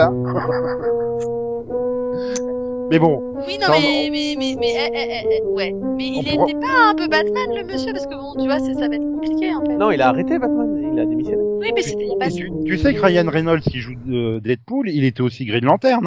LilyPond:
\new Staff \with { instrumentName = "tuba" } { \time 4/4 \tempo 4 = 144 b,4 b4 ais2 | b1 | cis'4 d'4. c'8 ais4~ | ais8 a8 g4 c'4 d'4 |
dis'4 gis4 ais8 c'8 cis'4 | c'4 d'4 dis'4 d'4 | c'4 d'4 dis'4 gis4 | ais8 gis8 g8 f8 dis4 gis4 | }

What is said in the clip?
Hein. Mais bon, Oui non mais, mais mais mais eh, eh, eh, eh, ouais. Mais il pourra- était pas un peu Batman le monsieur parce que bon tu vois c'est ça va être compliqué en fait. Non, il a arrêté Batman. Il a démissionné. Oui mais c'était il y a pas et tu, tu sais que Ryan Reynolds qui joue euh, Deadpool, il était aussi Green Lantern.